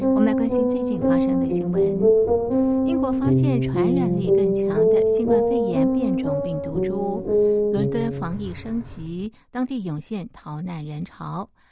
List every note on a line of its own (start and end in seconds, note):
0.00 0.49 C4
0.49 0.99 B3
1.01 1.49 C4
1.49 1.74 F3
1.74 1.99 G3
2.01 2.26 A3
2.27 2.49 A#3
2.49 3.24 C4
3.25 3.74 C3
3.74 4.24 F3
4.26 4.74 G3
4.74 5.24 A3
5.27 5.73 A#3
5.73 6.23 C4
6.23 6.73 C#4
6.74 7.24 F#3
7.26 7.76 G#3
7.76 8.26 C#3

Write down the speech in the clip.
我们来关心最近发生的新闻。英国发现传染力更强的新冠肺炎变种病毒株，伦敦防疫升级，当地涌现逃难人潮。